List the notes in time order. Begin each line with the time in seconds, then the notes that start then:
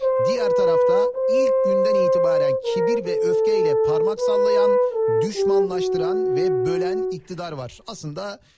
0.00 C5
0.36 B4
1.14 C5
2.63 A#4
3.04 A4
4.17 B4
4.91 A4
5.34 G4
5.67 F#4